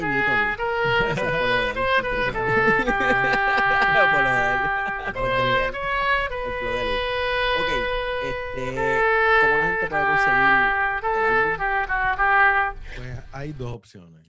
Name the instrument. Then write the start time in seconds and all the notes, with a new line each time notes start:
oboe
0.00 G#4
0.58 A#4
1.17 B4
1.75 C5
2.03 B4
2.33 A4
2.85 G4
5.15 C5
5.72 C#5
6.30 B4
8.75 A4
9.91 G4
11.02 A4
11.58 G4
11.88 F#4
12.17 G4